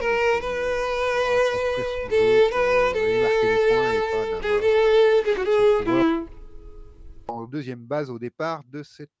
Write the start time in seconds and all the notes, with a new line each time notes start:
0.00 A#4
0.40 B4
2.10 A4
2.51 B4
2.93 A4
4.42 G#4
4.61 A4
5.24 G#4
5.36 F#4
5.45 G#4
5.85 E4